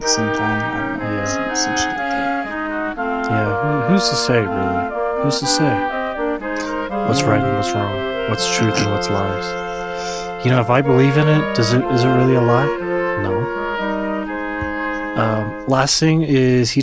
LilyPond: <<
  \new Staff \with { instrumentName = "flute" } { \time 4/4 \tempo 4 = 122 ais'2 dis''4 fis''4 | f''4 dis''4 f''4 d''4~ | d''4 f''4 d''4 g''4 | dis''8 d''8 c''4 f''2 |
e''4 f''2.~ | f''2. dis''4 | f''4 cis''4 c''4 cis''4 | dis''4 c''2. | }
  \new Staff \with { instrumentName = "oboe" } { \time 4/4 g'2 gis'2~ | gis'4. fis'8 f'2~ | f'2. g'4~ | g'4 gis'8 ais'8 c''2~ |
c''1~ | c''2 cis''2 | c''4 ais'4 a'4 ais'4~ | ais'4 gis'2. | }
  \new Staff \with { instrumentName = "clarinet" } { \time 4/4 dis'2~ dis'8 cis'8 dis'4 | cis'4 dis'4 c'4 ais4~ | ais4 c'4 ais8 c'8 d'4 | c'8 d'8 dis'4 gis'4 g'8 f'8 |
g'8 ais'8 a'2.~ | a'2 ais'2 | f'1 | dis'1 | }
  \new Staff \with { instrumentName = "bassoon" } { \time 4/4 dis4 dis'8 cis'8 c'2 | cis'4 gis4 a4 ais4~ | ais4 a4 ais4 b4 | c'8 ais8 gis4 g8 f8 c'4 |
c4 f2.~ | f2 ais4 g4 | a4 ais4 f4 ais8 gis8 | g4 gis2. | }
>>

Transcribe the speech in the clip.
the same time. I don't know. Yeah. Some, some shit like that. Yeah, who, who's to say, really? Who's to say what's Yeah. right and what's wrong, what's truth and what's lies? You know, if I believe in it, does it is it really a lie? No. Um, last thing is he